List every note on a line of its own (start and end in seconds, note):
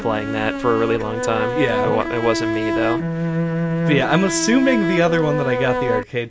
0.00 1.00 C#4
1.01 2.01 B3
2.03 2.99 E4
2.99 3.99 E3
4.00 5.00 E4
5.03 6.03 B3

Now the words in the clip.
playing that for a really long time. Yeah. it, wa- it wasn't me though. But yeah, I'm assuming the other one that I got the arcade